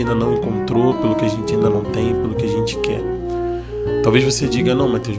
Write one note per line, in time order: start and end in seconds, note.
0.02 0.22 A#4
0.22 0.45 G#4
0.50 0.72 F#4
0.72 0.93 F4
0.93 1.39 D#4
1.40 1.84 G#4
1.84 2.30 F#4
2.31 2.73 A#4
2.73 2.95 G#4
2.95 3.18 F#4
3.18 3.63 F4
3.67 4.36 G#4
4.36 5.03 F#4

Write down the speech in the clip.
ainda não encontrou, pelo que a gente ainda não tem, pelo que a gente quer. Talvez você diga, não, Matheus,